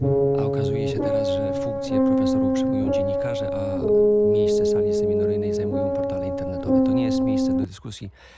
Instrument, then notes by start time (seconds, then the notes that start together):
tuba
0.00 C#3
0.98 C#4
1.89 C4
2.86 C#4
3.81 G#3
5.71 C#4
6.67 C4